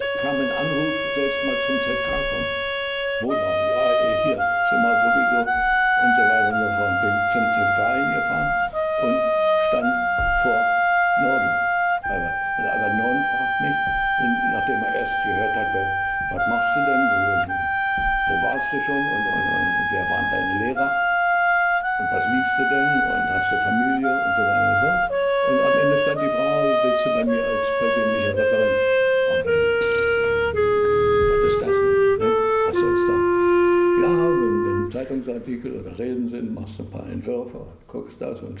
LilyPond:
\new Staff \with { instrumentName = "clarinet" } { \time 4/4 \tempo 4 = 55 cis''2. dis''4 | f''4 fis''4 f''2 | dis''4 f''2 g''4~ | g''2. f''4 |
g''4 gis''2 f''4 | fis''2 f''4 cis''4 | dis''4 cis''4 c''4 ais'4 | gis'4 g'8 a'8 f'2 | }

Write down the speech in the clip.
kam ein Anruf, sollst mal zum ZK kommen. Wo da? Ja, hier, Zimmer sowieso und so weiter und so fort. Bin zum ZK hingefahren und stand vor Norden. Albert. Und Albert Norden fragt mich, nachdem er erst gehört hat, was machst du denn, wo, warst du schon und, und, und, wer waren deine Lehrer und was liest du denn und hast du Familie und so weiter und so fort. Und am Ende stand die Frage, willst du bei mir als persönlicher Referent arbeiten? Was ist das nun? Ne? Was soll's da? Ja, wenn, wenn Zeitungsartikel oder Reden sind, machst du ein paar Entwürfe, guckst das und